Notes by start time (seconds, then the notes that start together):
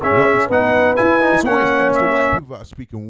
0.00 C#4 G#4 E5
0.46 B3 D#4 B4 F#5
0.96 E4 G#5
1.20 D#4
1.45 A#3 C#4 C#5 F#5
1.94 E5